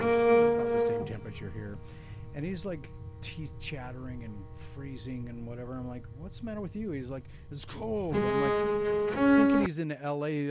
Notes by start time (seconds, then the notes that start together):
0.00 A#3
1.01 D#3
8.12 G#3
9.14 C#4